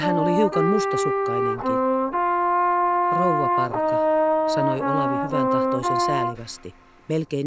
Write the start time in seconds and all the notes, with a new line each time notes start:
0.00 D4
0.52 G4
1.62 C4
2.12 F4
3.74 D#4
4.78 C#4
5.30 C4
5.82 F4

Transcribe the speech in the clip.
hän oli hiukan mustasukkainenkin. Rouva Parka, sanoi Olavi hyvän tahtoisen säälivästi, melkein